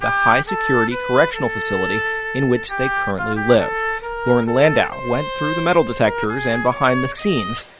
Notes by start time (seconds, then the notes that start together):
0.00 G4
0.46 A4
0.90 B4
1.33 A4
2.68 G4
3.17 F4
3.35 G4
3.58 A4
4.01 A#4
4.46 A4
4.90 C5
6.03 A#4
6.28 G#4
6.70 C#5
7.16 D#5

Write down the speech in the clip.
the high security correctional facility in which they currently live. Lauren Landau went through the metal detectors and behind the scenes